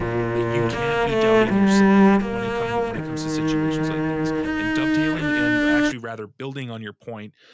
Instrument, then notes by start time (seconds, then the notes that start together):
cello
0.00 A#2
0.73 A#3
1.09 A3
1.49 G3
2.20 A#3
2.96 D#3
4.44 D#4
5.20 D4